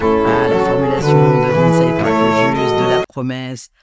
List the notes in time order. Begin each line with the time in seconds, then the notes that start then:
0.00 A3 C#4 E4 A4
0.25 G#3
0.49 F#3 F#4
0.78 G#4
1.01 D3 F#4 A4 B4
1.52 E3 E4 G#4
2.01 A3 A4 C#5
2.54 G#3 F#4 D#5
2.77 F#3